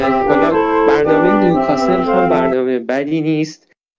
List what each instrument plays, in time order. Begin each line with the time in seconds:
0.00 tuba C4, clarinet C4, saxophone G4, flute E5
0.25 tuba B3, clarinet D4, flute D5
0.50 tuba A3, clarinet E4, saxophone A4, flute C5
1.01 tuba B3, clarinet D4, saxophone G4, flute D5
1.52 clarinet C4, tuba C4, flute E5
1.78 tuba B3
2.04 tuba A3, saxophone C5, flute F5
2.27 tuba F3, saxophone A4, flute E5